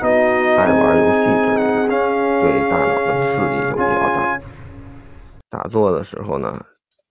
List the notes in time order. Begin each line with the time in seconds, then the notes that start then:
0.00 B3 D#4 F#4 D#5
0.63 C4 G#4 G#5
1.57 F#5
1.88 C#4 F5
3.12 C#3
3.76 C#4 F4 G#5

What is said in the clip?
爱玩游戏之类的，对大脑的刺激就比较大。打坐的时候呢，